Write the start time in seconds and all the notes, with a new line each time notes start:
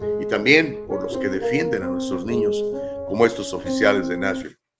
0.00 G#3
0.89 C#4
1.13 C4
1.40 A#3
1.81 C4
2.28 G#3
2.71 C#4
3.63 C4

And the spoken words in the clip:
y también por los que defienden a nuestros niños, como estos oficiales de Nashville.